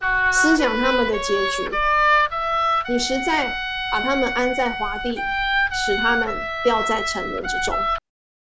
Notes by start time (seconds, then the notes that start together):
0.01 F#4
0.58 B4
1.12 C#5
1.71 D5
2.30 E5
2.84 F#5
5.16 G5
5.70 F#5
6.26 E5
7.43 F#5
7.70 E5